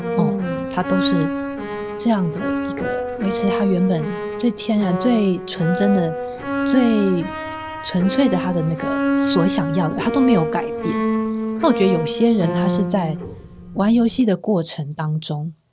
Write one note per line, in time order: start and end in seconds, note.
0.00 0.40 A#3
0.41 0.81 C4
0.81 1.58 C#4
1.58 2.38 G#3
2.38 2.78 C#4
2.81 3.21 B3
3.22 4.01 A#3
4.01 4.81 G#3
4.81 5.60 F#3
5.60 6.40 B3
6.41 7.20 C#4
7.20 8.00 D#4
8.01 8.78 C4
8.78 9.98 C#4
10.02 10.81 A#3
10.81 11.61 A3
11.61 12.41 A#3
12.41 13.21 F3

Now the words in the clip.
嗯，他都是这样的一个维持他原本最天然、最纯真的、最纯粹的他的那个所想要的，他都没有改变。但我觉得有些人，他是在玩游戏的过程当中，